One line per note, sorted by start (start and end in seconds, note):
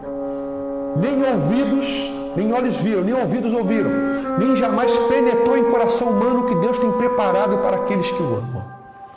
0.00 3.60 C#3
3.62 4.22 C#4
4.22 4.80 C4
4.80 6.00 A#3
6.02 8.41 B3